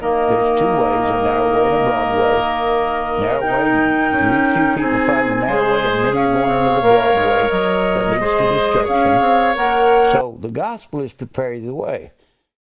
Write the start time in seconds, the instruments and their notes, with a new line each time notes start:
0.00 bassoon D#3, clarinet A#3, oboe A#4, flute D#5
3.40 bassoon D#4, clarinet D#4, flute G5
4.11 bassoon C#4
4.76 bassoon C4, oboe G#4, flute G#5
5.47 bassoon G#3, clarinet G#4, oboe C5
6.13 bassoon C#4, oboe C#5, flute F5
6.47 bassoon C4
6.82 bassoon A#3, clarinet A#4
7.13 bassoon G#3
7.49 bassoon F#3, flute D#5
8.18 bassoon G#3, clarinet G#4, oboe C5
8.84 bassoon C#4, oboe C#5, flute F5
9.20 bassoon C4
9.54 bassoon A#3, clarinet A#4, flute F#5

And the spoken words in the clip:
There's two ways a narrow way and a broad way. Narrow way, few people find the narrow way, and many are going into the broad way that leads to destruction. So the gospel is preparing the way.